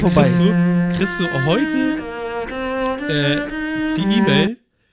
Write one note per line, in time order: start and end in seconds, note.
0.00 1.00 F3
1.01 1.50 F4
1.50 1.98 D#4
1.98 2.48 A#3
2.50 2.98 C4
2.98 3.48 D4
3.49 3.99 D#4
3.99 4.47 G3